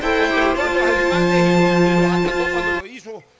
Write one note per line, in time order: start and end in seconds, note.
0.00 0.56 E4
0.00 0.30 A4
0.00 2.81 C5
0.00 0.56 G5
0.30 0.57 G4
0.56 1.11 F4
0.56 2.81 F4
0.56 2.81 A5
1.11 2.24 F3
2.27 2.81 F4